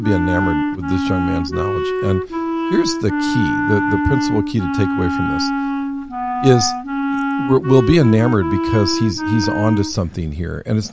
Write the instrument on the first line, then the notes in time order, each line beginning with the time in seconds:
clarinet
0.00 D4
0.77 C#4
1.49 F#4
2.29 E4
3.04 D4
4.54 C#4
6.07 B3
6.83 C#4
7.59 F#4
7.98 E4
8.15 D#4
8.38 E4
9.14 D#4